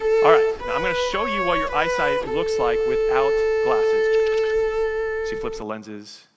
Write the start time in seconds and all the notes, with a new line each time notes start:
0.00 A4
0.59 B4
1.12 C#5
1.67 B4
2.26 A4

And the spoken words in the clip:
All right, now I'm going to show you what your eyesight looks like without glasses. She flips the lenses.